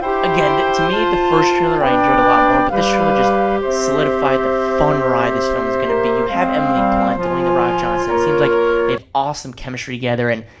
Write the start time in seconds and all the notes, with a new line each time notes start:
0.00 E4 G4 C5 G5
0.90 F4 A5
1.79 B3 D4 G5
1.85 D5
2.69 G3 G4 B4 F5
3.60 C4 C5 E5
5.87 A#3
6.27 G#3 C4 F5
6.74 G3
7.16 F3 F4 G#5
8.07 A#3 A#4 C#5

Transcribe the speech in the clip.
again, th- to me, the first trailer I enjoyed a lot more, but this trailer just solidified the fun ride this film is going to be. You have Emily Blunt, Dwayne The Rock Johnson. It seems like they have awesome chemistry together, and